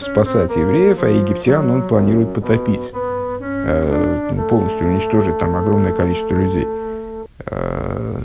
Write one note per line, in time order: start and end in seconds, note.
0.00 0.24 C#4
0.24 0.48 C4
0.48 0.96 A#3
0.96 1.44 F3
1.46 1.94 F#3
1.94 2.40 F#2
2.40 2.89 B2
2.92 3.39 B3
3.39 3.87 C#4
3.89 4.35 D4
4.35 7.26 A3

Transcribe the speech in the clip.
спасать евреев, а египтян он планирует потопить, э, полностью уничтожить там огромное количество людей. Э,